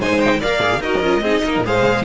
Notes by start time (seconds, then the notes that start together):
0.00 G#3 D#4 C5 G#5
0.20 G5
0.39 A#3 A#4 D5 F5
0.60 G#4
0.79 D#4 F#4 A#4 D#5
1.00 C#4 F4
1.20 C4 D#4 G#4
1.44 A#3 A#4
1.64 G#3 G#4 C5 F5